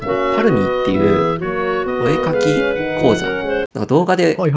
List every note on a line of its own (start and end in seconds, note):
0.00 0.47 A#3
0.00 0.47 C#4
0.00 0.96 F#4
0.00 0.45 E5
0.47 0.93 B3
0.47 1.39 B3
0.47 0.93 D#5
0.93 1.40 E3
0.93 1.38 G#4
0.93 1.38 E5
1.38 1.84 F#3
1.38 1.86 A#3
1.38 2.29 F#4
1.38 1.86 C#5
1.84 2.07 B3
1.84 2.53 B3
1.84 2.31 D#5
2.07 2.29 A#3
2.31 2.75 G#3
2.31 3.21 B4
2.31 2.74 F5
2.53 2.76 C#4
2.74 2.98 D#3
2.74 3.21 D#4
2.74 3.65 F#5
2.99 3.20 F3
3.20 3.41 F#3
3.20 3.66 C#4
3.20 3.44 A#4
3.41 3.64 G#3
3.41 3.66 C5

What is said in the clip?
パルミーっていうお絵描き講座。なんか動画で。